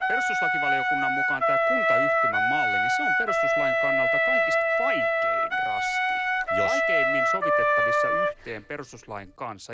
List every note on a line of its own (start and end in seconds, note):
0.00 1.40 F#5
1.40 2.32 E5
2.32 3.26 F#5
3.26 5.50 E5
5.50 6.45 F#5
6.47 7.41 E5
7.41 8.35 D5